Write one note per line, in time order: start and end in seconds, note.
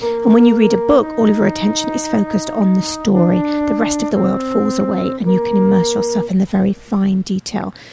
0.00 1.00 A#3
1.00 3.10 D#4
3.13 4.13 D4
4.13 5.19 C4
5.24 6.29 A#3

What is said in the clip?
And when you read a book, all of your attention is focused on the story. The rest of the world falls away and you can immerse yourself in the very fine detail.